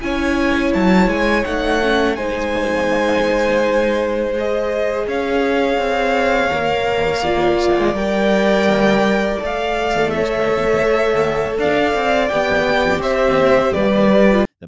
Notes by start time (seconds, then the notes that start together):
0.00 C#4 E4 C#5 G#5
0.73 F#3 A5
1.08 G#3 G#5
1.44 A3 D#4 F#5
1.81 C#4
2.15 G#3 D#4 C5 G#5
4.33 G#4 D#5
5.07 C#4 C#5 F5
5.78 C4
6.50 A#3 A#4
7.22 F4 D5
7.78 G#3
7.92 G3 A#4 G5
9.39 A3 A4
9.45 F5
10.10 C#5 E5
11.57 D4 D5 F5
11.94 C4
12.28 B3 G4 G5
12.99 C4 C5 E5
13.73 G3 B4 D5
14.30 F4